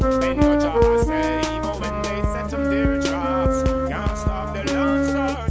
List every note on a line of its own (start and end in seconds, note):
0.00 0.35 C4
0.35 0.70 D4
0.72 1.05 A#3
1.05 1.76 D#4
1.79 2.50 G#3
2.50 3.20 C#4
3.20 3.91 C4
3.92 4.63 G#3
4.63 5.34 C#4